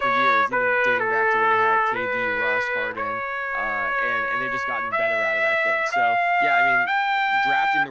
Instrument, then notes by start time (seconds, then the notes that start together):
trumpet
0.00 C#5
0.51 B4
0.99 A4
1.94 B4
2.96 C#5
4.91 E5
5.91 F5
6.86 G5